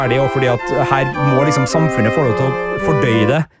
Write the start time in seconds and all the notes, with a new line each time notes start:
0.00 E4 G4 C5 G5
0.58 F4 A5
1.13 B3 D4 D5 G5
1.40 F5
1.67 C4 G4 C5 D#5
2.22 F3 G#4 D5
2.77 G3 G4 B4
3.08 F4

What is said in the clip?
ferdig, og fordi at her må liksom samfunnet få lov til å fordøye det.